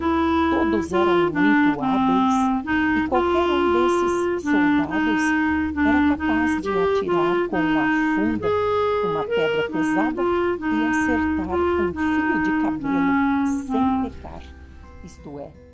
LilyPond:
\new Staff \with { instrumentName = "clarinet" } { \time 4/4 \tempo 4 = 136 e'2 f'4 d'4 | c'2 dis'4 f'4~ | f'2 d'4 dis'4~ | dis'4 d'4 dis'4 g'4 |
f'4 dis'2 gis'4~ | gis'4 ais'4 dis'4 f'4 | dis'2 f'4 dis'4~ | dis'4 cis'2 c'4 | }